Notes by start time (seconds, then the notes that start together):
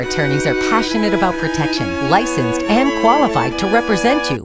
0.00 D#4 F#4 B4 F#5
0.86 E4 G#5
1.34 D#4
1.75 C#4 C#5
2.18 B3
2.64 A3 A5
2.85 B5
3.30 A5
3.50 B3 D5 G#5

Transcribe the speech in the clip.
attorneys are passionate about protection, licensed, and qualified to represent you